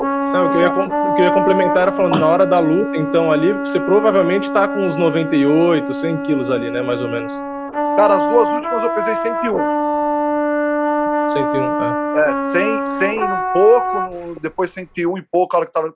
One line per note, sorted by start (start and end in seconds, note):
0.00 0.88 C#4
0.88 1.79 D4
1.82 7.73 C#4
7.73 8.62 D4
8.62 9.53 E4
9.55 12.24 D4
12.24 13.15 C#4
13.19 14.10 F#4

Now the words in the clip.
Não, o que eu ia, eu ia complementar era falando, na hora da luta, então ali, você provavelmente está com uns 98, 100 quilos ali, né, mais ou menos. Cara, as duas últimas eu pesei 101. 101, é. É, 100, 100 um pouco, no, depois 101 e pouco, a hora que estava indo